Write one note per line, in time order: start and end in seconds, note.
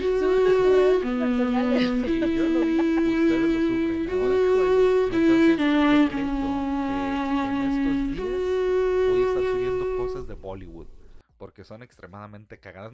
0.00 1.02 F#4
1.03 2.04 B3
2.07 4.08 E4
4.08 5.09 F#4
5.12 5.57 E4
5.57 6.08 D4
6.11 8.14 C#4
8.17 10.21 F#4